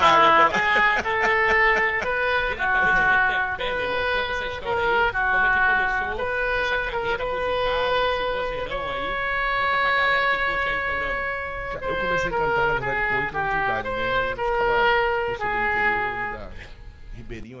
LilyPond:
\new Staff \with { instrumentName = "oboe" } { \time 4/4 \tempo 4 = 117 e'4 gis'4 a'2 | b'4 fis'2 b'4~ | b'4 ais'4 fis'2 | b'4. ais'8 b'2~ |
b'4 cis''2.~ | cis''2. c''4 | ais'4 gis'4 g'4 c''4 | ais'2 gis'2 | }